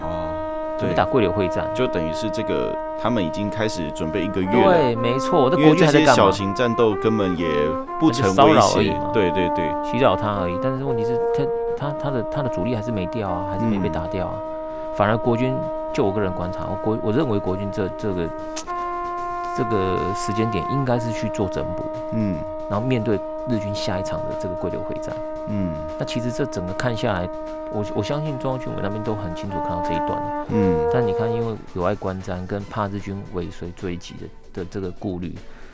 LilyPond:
\new Staff \with { instrumentName = "trombone" } { \time 4/4 \tempo 4 = 61 dis'1~ | dis'8 d'8 c'4 d'8 f'8 g'8 c'8 | f'8 dis'8 d'4. c'8 ais4 | dis'4. d'8 dis'2~ |
dis'2. f'4~ | f'4~ f'16 dis'2~ dis'8.~ | dis'1~ | dis'2 d'4 ais4 | }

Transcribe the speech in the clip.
哦，准备打桂柳会战，就等于是这个他们已经开始准备一个月。对，没错，这国军还在干嘛？小型战斗根本也不成骚扰而已嘛。对对对，袭扰他而已。但是问题是，他他他的他的主力还是没掉啊，还是没被打掉啊。嗯反而国军，就我个人观察，我国我认为国军这这个这个时间点应该是去做整补，嗯，然后面对日军下一场的这个桂柳会战，嗯，那其实这整个看下来，我我相信中央军委那边都很清楚看到这一段了，嗯，但你看，因为有碍观瞻跟怕日军尾随追击的的这个顾虑，